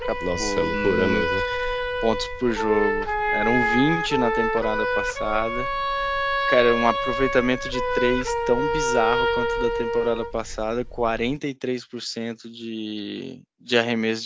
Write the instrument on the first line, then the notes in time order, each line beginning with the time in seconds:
oboe
0.00 B4
2.55 A4
3.06 G#4
4.09 A4
4.60 B4
5.15 C#5
7.72 B4
8.24 A#4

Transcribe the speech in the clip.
Nossa, é loucura mesmo pontos por jogo. Eram 20 na temporada passada. Cara, um aproveitamento de três tão bizarro quanto da temporada passada, 43% de, de arremesso